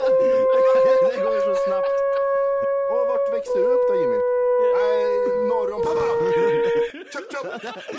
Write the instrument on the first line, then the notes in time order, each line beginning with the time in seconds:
horn
0.00 C5
1.14 C#5
3.46 B4
5.75 A#4